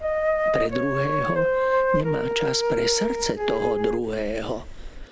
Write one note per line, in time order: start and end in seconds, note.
0.00 0.67 D#5
0.70 1.35 C#5
1.35 2.02 C5
2.03 3.35 A#4
3.35 4.02 G#4